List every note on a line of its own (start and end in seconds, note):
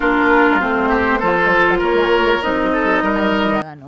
0.00 0.61 A#3
0.00 0.60 D4
0.00 0.88 F4
0.00 0.60 A#4
0.60 1.22 A3
0.60 1.20 C4
0.60 1.81 C5
0.88 1.19 G4
1.19 1.81 F3
1.19 2.42 F4
1.19 1.78 A4
1.78 2.41 A#3
1.78 2.69 A#4
1.78 2.42 C#5
2.42 3.02 C4
2.42 3.62 D#4
2.42 3.62 D#5
2.72 3.03 A4
3.02 3.62 G3
3.02 3.62 A#4